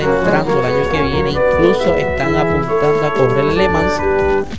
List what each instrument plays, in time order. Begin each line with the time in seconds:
0.00 tuba F#3, trombone A#3, horn C#4, trumpet F#4
0.19 tuba F3, trombone G#3
0.44 tuba F#3, trombone A#3, horn F#4, trumpet C#5
0.65 tuba G#3, trombone B3
0.88 tuba A#3, trombone C#4
1.10 tuba F#3, trombone A#3
1.32 trombone B3, tuba B3, trumpet D5
1.56 tuba A3
1.79 tuba G#3, horn E4, trumpet E5
1.98 tuba F#3, horn F#4
2.22 tuba E3, trombone E4, horn G#4
2.67 tuba A3, horn A4, trumpet C#5
3.13 tuba G3
3.55 tuba F#3, trombone D4, trumpet D5
3.98 tuba G3, horn G4, trumpet B4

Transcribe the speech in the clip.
entrando el año que viene. Incluso están apuntando a correr el Le Mans